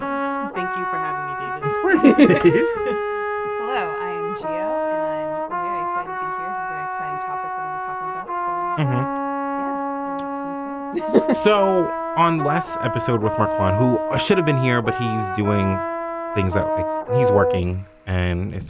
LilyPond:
\new Staff \with { instrumentName = "trombone" } { \time 4/4 \tempo 4 = 109 cis'4 fis'2 gis'8 fis'8 | gis'8 ais'8 gis'2. | dis'2 f'4 fis'4~ | fis'2. f'4 |
cis'1 | dis'4 e'4. fis'8 e'4 | dis'2 e'4 fis'4 | e'2 dis'4 b4 | }